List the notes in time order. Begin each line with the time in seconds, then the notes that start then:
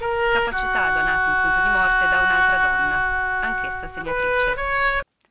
0.00 A#4
0.51 F#4
4.06 B4
4.56 C#5